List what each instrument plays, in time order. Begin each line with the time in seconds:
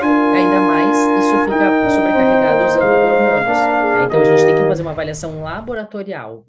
0.00 tuba D4, trombone F4, horn A#4, trumpet G#5
1.48 trombone D#4, tuba D#4, trumpet G5
1.83 tuba D4
2.12 tuba C4, horn C5
2.47 tuba A#3
2.79 tuba G#3, trumpet F5
3.45 tuba A#3, trombone D4, horn A#4
3.80 horn G#4
4.09 tuba D#3, trombone A#3, horn G4, trumpet D#5